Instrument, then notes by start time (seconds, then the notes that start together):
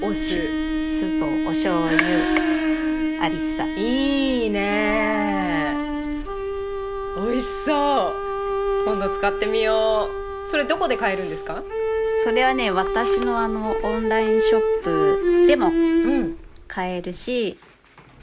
viola
0.00 D#4
4.68 D4
6.25 G4
11.70 A4
12.43 G4
13.64 A4
13.83 A#4
14.02 A4
14.83 G4
15.21 F4
15.58 E4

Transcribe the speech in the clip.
お酢。酢とお醤油。アリッサ。いいね。美味しそう今度使ってみよう。それどこで買えるんですか？それはね私のあのオンラインショップでもうん。買えるし